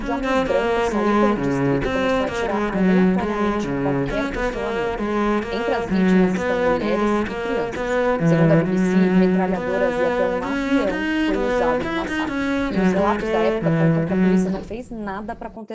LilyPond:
\new Staff \with { instrumentName = "cello" } { \time 4/4 \tempo 4 = 132 cis'8 c'8 ais4 gis4 cis4 | c'4 ais8 gis8 fis4 gis4 | cis4 cis'8 b8 ais4 gis4 | ais4 fis4 b4 gis4 |
ais4 b4 e4 fis4~ | fis4 b2 cis'4 | dis'4 b4 e'8 dis'8 cis'4 | fis8 gis8 a4 e4 fis4 | }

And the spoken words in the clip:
de homens brancos saiu pelo distrito e começou a atirar aleatoriamente em qualquer pessoa negra. Entre as vítimas estão mulheres e crianças. Segundo a BBC, metralhadoras e até um avião foi usado no massacre. E os relatos da época contam que a polícia não fez nada para conter